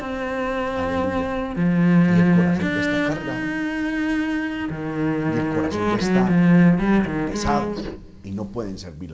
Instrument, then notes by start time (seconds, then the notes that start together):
cello
0.00 C4
1.55 F3
2.61 D4
3.12 D#4
4.69 D#3
5.71 G#3
6.00 F#3
6.28 F3
6.78 G3
7.05 D#3
7.31 G#3